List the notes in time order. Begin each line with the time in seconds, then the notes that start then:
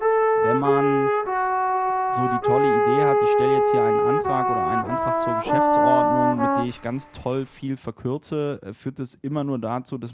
0.00 A4
0.64 G#4
1.25 F#4
2.42 G#4
4.24 F#4
4.85 E4
5.48 D4
6.36 C#4